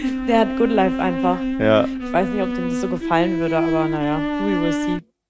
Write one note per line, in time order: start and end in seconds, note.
0.00 2.00 C4
2.00 3.00 B3
3.00 4.00 E4
4.00 4.99 D4